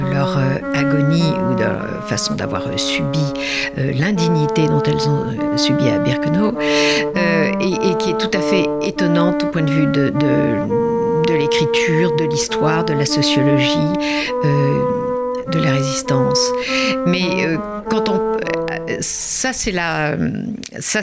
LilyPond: \new Staff \with { instrumentName = "bassoon" } { \time 4/4 \tempo 4 = 101 fis4 cis'4 fis4 gis4 | cis2. a4~ | a4 d'2 d4 | g4 a4 d4 d'4 |
cis'4 d'4 ais2~ | ais4 a4 d'2 | b2 c'4 b4 | c'4 fis8 gis8 a4 e4 | }